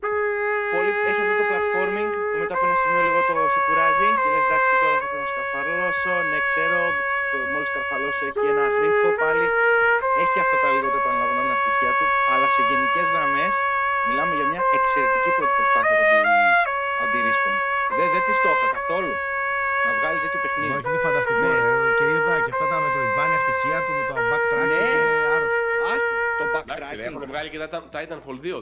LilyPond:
\new Staff \with { instrumentName = "trumpet" } { \time 4/4 \tempo 4 = 72 gis'2. c''4 | cis''4 c''4 cis''2~ | cis''2 gis'4 ais'4 | c''4 cis''2.~ |
cis''4. c''4 cis''8 dis''8 f''8 | cis''4. c''4 cis''4.~ | cis''4 b'8 ais'4. c''4~ | c''4 ais'2. | }